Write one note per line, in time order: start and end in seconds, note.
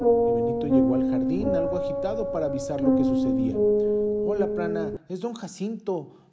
0.00 0.69 A#3
0.69 1.40 C4
1.42 2.81 C#4
2.81 3.52 C4
3.52 4.93 G#3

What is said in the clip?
Y Benito llegó al jardín algo agitado para avisar lo que sucedía. Hola, Prana, es don Jacinto.